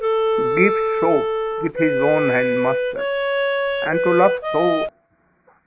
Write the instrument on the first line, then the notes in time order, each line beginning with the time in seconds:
clarinet
0.00 A4
1.74 B4
2.95 C#5
3.90 B4
4.41 D#5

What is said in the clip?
give soap with his own hand master. and to love so,